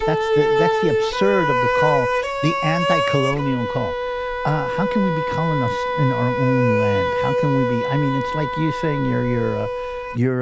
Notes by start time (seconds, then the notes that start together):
0.00 A4
1.12 B4
2.22 C#5
3.38 B4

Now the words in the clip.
that's the that's the absurd of the call, the anti-colonial call. Uh, how can we be colonists in our own land? How can we be? I mean, it's like you saying you're you're uh, you're